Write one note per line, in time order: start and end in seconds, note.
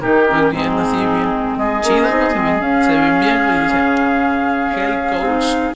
0.00 0.50 D#3
0.00 0.26 D#4
0.00 0.53 G4
0.00 0.52 A#4
0.28 0.52 C#4
0.50 1.54 G#2
0.50 1.82 C4
0.50 1.56 G#4
0.56 1.58 D#4
1.56 1.83 G#3
1.56 5.74 G#4
1.56 2.61 D#5
1.83 2.09 A#3
1.83 2.08 C#4
2.08 2.34 C4
2.08 2.33 D#4
2.33 2.60 G#3
2.33 2.59 C4
2.59 5.20 C#4
2.59 3.64 C#4
2.59 5.74 F5
3.67 4.69 C#3
4.69 5.20 C#4
5.20 5.72 C4
5.20 5.74 D#4